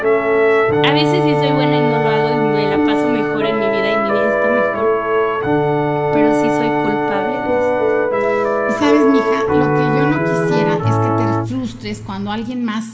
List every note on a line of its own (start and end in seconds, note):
0.00 0.68 A3
0.00 0.67 C#4
0.00 4.05 A4
0.00 0.71 E5
0.68 2.70 D3
0.68 3.38 D4
0.68 3.41 F#5
2.74 3.40 D4
3.38 4.07 C#4
3.38 5.40 E4
3.38 4.08 E5
4.07 4.75 G#3
4.07 4.74 B4
4.07 4.74 D5
4.74 5.42 A3
4.74 7.44 A4
4.74 5.41 C#5
5.42 6.11 D3
5.42 8.10 D4
5.42 8.12 F#5
6.12 7.12 D4
7.12 7.45 C#4
7.44 7.78 B3
7.44 8.79 B4
7.78 8.10 A3
8.10 8.78 G#3
8.10 9.44 E4
8.10 8.44 E5
8.44 8.78 D5
8.79 9.47 A3
8.79 10.14 A4
8.79 9.47 C#5
9.47 10.13 D3
9.47 10.13 F#4
9.47 10.78 B4
10.13 10.81 E3
10.13 10.47 E4
10.13 10.82 G#4
10.47 10.80 D4
10.78 11.50 A2
10.78 11.48 C#4
10.78 11.50 E4
10.78 11.46 A4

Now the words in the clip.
a veces sí soy buena y no lo hago y me la paso mejor en mi vida y mi día está mejor. Pero sí soy culpable de esto. Y sabes, mija, lo que yo no quisiera es que te frustres cuando alguien más